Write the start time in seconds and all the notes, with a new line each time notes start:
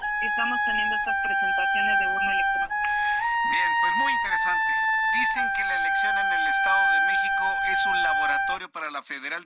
0.00 G#5
1.05 G5
2.68 G#5
3.20 A#5
4.28 A5
5.35 G5